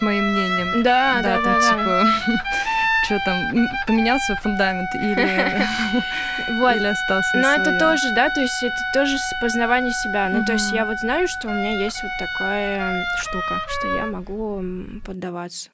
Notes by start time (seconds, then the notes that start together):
0.00 E5
0.85 F#5
1.33 D5
1.77 E5
2.20 F#5
2.44 G5
2.65 A5
3.08 G5
3.56 F#5
3.73 G5
3.87 A5
3.96 G5
4.43 F#5
11.46 F5
11.94 F#5
12.78 F5
13.24 D#5
13.67 C#5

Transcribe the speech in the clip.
моим мнением? Да, да, да. Там, да, типа, да. что там, поменял свой фундамент или, или остался Но это тоже, да, то есть это тоже познавание себя. Ну, то есть я вот знаю, что у меня есть вот такая штука, что я могу поддаваться